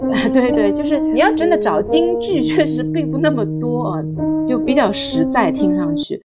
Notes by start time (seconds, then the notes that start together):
0.00 C4
0.47 D4
0.92 D#4
1.38 G#3
1.88 A#3
2.30 D#3
4.18 D#4
4.66 C#4
5.11 C4
5.57 D4